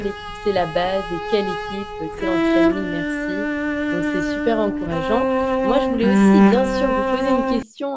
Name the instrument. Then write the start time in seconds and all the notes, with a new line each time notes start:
cello
0.00 G#4
2.20 E4
2.71 D4
4.90 C4
6.02 G3
6.53 C4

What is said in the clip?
L'équipe, c'est la base. Et quelle équipe Excellente chaîne, mille merci. Donc c'est super encourageant. Moi, je voulais aussi, bien sûr, vous poser une question.